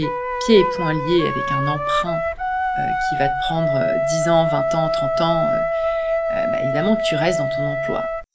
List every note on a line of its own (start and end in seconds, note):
0.01 1.18 B4
1.18 1.75 C#5
1.75 2.04 D5
2.05 2.34 E5
2.37 3.53 F#5
3.53 8.24 E5